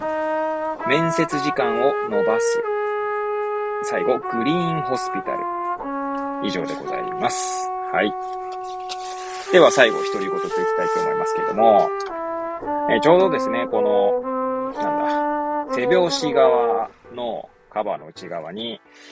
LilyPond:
\new Staff \with { instrumentName = "trombone" } { \time 4/4 \tempo 4 = 114 dis'4. e'4 fis'8 gis'4 | ais'4 gis'2. | fis'2 f'4 cis'4~ | cis'4 fis'2.~ |
fis'2 g'2 | a'2 g'4 e'4 | d'4 c'4 b4 c'4 | d'4.~ d'16 c'16 b8 cis'16 b16 ais4 | }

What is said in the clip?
面接時間を伸ばす最後、グリーンホスピタル。以上でございます。はい。では最後、独り言といきたいと思いますけれども、え、ちょうどですね、この、なんだ、背拍子側のカバーの内側に、